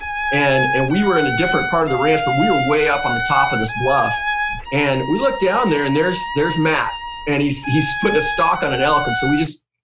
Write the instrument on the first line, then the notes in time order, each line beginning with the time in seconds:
violin
0.00 G#5
0.89 F#5
1.87 F5
2.78 F#5
3.68 G#5
4.64 A#5
7.62 G#5
8.54 F#5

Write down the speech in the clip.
and and we were in a different part of the ranch, but we were way up on the top of this bluff, and we looked down there, and there's there's Matt, and he's he's putting a stock on an elk, and so we just